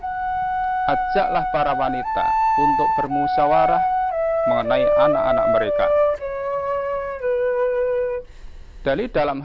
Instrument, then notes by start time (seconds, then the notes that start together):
flute
0.00 F#5
2.03 A5
3.08 F#5
4.11 E5
4.64 D5
5.12 E5
5.64 D5
6.19 C#5
7.20 B4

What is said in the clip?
"Ajaklah para wanita untuk bermusyawarah mengenai anak-anak mereka." Dari dalam